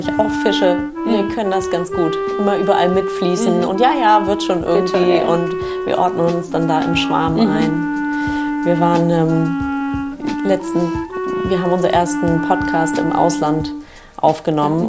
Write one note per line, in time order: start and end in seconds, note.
0.00 0.91 D4
0.91 1.38 E4
1.41 1.87 F#4
1.88 3.70 G4
3.70 4.62 E4
4.62 6.46 F#4
6.46 7.38 C#4
7.39 9.23 D4
9.23 10.15 C#4
10.16 10.59 D4
10.59 11.05 E4
11.09 12.00 F#4
12.00 13.85 D4